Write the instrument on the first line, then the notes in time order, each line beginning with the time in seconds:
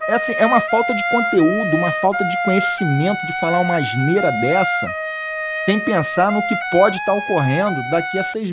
trumpet
0.00 D#5
0.68 F5
1.38 D#5
2.12 F5
2.77 F#5
4.17 F5
4.86 D#5
6.29 F5
6.61 F#5
6.95 G#5
7.66 F#5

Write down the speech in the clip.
é, assim, é uma falta de conteúdo, uma falta de conhecimento de falar uma asneira dessa, sem pensar no que pode estar tá ocorrendo daqui a seis